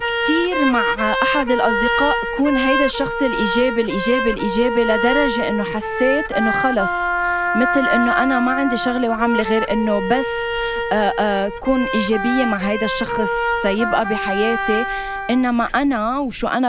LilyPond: \new Staff \with { instrumentName = "oboe" } { \time 4/4 \tempo 4 = 124 ais'4 c''8 ais'8 c''4 ais'4~ | ais'4 c''4 ais'2 | c''4 ais'2. | a'4 g'4 f'2~ |
f'2. ais'8 a'8 | ais'1 | c''4 g'4 c''4 ais'4~ | ais'8 f'8 g'2. | }